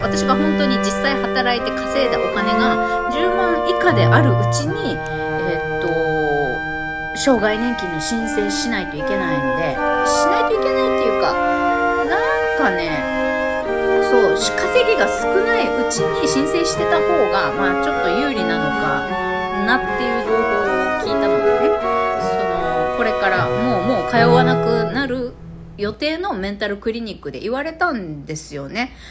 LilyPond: <<
  \new Staff \with { instrumentName = "clarinet" } { \time 4/4 \tempo 4 = 77 d''2 dis''4 f''4 | d''2 g''2~ | g''2.~ g''8 gis''8~ | gis''8 g''8 f''8 dis''4 f''4 g''8~ |
g''8 gis''4 g''4 f''4.~ | f''8 dis''2 f''4 fis''8~ | fis''8 a''8 gis''4 fis''4 e''4~ | e''4 dis''2 e''4 | }
  \new Staff \with { instrumentName = "viola" } { \time 4/4 b'2 c''2 | ais'1~ | ais'2.~ ais'8 c''8~ | c''8 d''4 c''4. ais'4~ |
ais'8 c''4 g'4 c''4 ais'8~ | ais'4. c''4 cis''4.~ | cis''4. c''8 cis''8 dis''8 gis'4 | cis''8 ais'8 b'2. | }
  \new Staff \with { instrumentName = "trombone" } { \time 4/4 g'2. f'4~ | f'2 dis'2~ | dis'1~ | dis'8 d'4 g'4 f'4 dis'8~ |
dis'2.~ dis'8 d'8~ | d'8 g'4 gis'2 cis'8~ | cis'8 fis'4. e'8 dis'8 e'8 gis'8 | fis'2. gis'4 | }
  \new Staff \with { instrumentName = "double bass" } { \time 4/4 g2 c'8 ais8 a4 | ais4 ais,4 dis2~ | dis4. dis'4 d'4 c'8~ | c'8 b4 c'4 d'4 dis'8~ |
dis'8 c'4 ais4 gis4 ais8~ | ais8 dis4 gis4 cis'8 b8 a8 | gis8 fis4 gis8 ais8 c'8 cis'8 b8 | ais8 fis8 b4 b,4 e4 | }
>>